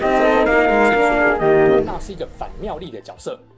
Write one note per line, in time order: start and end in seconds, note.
0.00 0.47 C4
0.00 0.93 D#4
0.00 0.22 G4
0.00 0.45 D#5
0.22 0.46 A4
0.45 0.69 A#3
0.45 1.15 A#4
0.45 1.38 F5
0.69 0.92 G#3
0.93 1.40 A#3
0.93 1.38 D4
1.19 1.40 G#4
1.38 1.86 D#3
1.38 1.84 A#3
1.38 1.87 G4
1.38 1.85 D#5